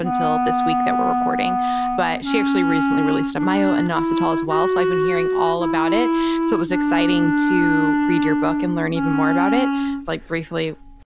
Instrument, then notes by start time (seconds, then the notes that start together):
clarinet
0.00 B3
2.22 C#4
3.33 D4
3.91 E4
4.46 F#4
5.57 E4
6.67 D4
8.91 C#4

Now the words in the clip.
until this week that we're recording. But she actually recently released a myo-inositol as well. So I've been hearing all about it. So it was exciting to read your book and learn even more about it. Like, briefly,